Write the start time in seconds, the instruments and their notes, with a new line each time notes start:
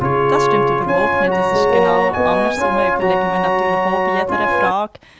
0.00 tuba C#3, trombone F4, horn G#4, trumpet C#5
0.86 tuba C#4, horn C#5, trumpet G#5
1.26 tuba F#3, trombone F#4, trumpet A#5
1.53 tuba G#3
1.69 tuba A#3
2.12 tuba B3, horn D#5, trumpet G#5
2.57 tuba C#4, trombone F4, horn C#5
2.99 tuba F#3, trombone F#4, trumpet A#5
4.28 tuba C#4, trombone F4, trumpet G#5
4.50 horn B4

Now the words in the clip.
Das stimmt überhaupt nicht. Es ist genau andersrum. Überlegen wir natürlich auch bei jeder Frage,